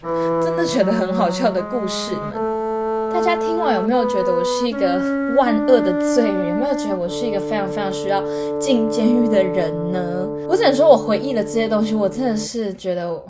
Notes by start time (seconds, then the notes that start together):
0.02 E3
0.80 F#3
1.55 G#3
2.32 A3
3.90 B3
4.70 C#4
5.44 D4
7.05 D3